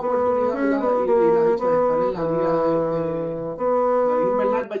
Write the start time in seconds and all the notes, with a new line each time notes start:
0.00 B3
0.53 C#4
0.80 B3
1.06 A#3
1.58 B3
2.15 E3
3.57 B3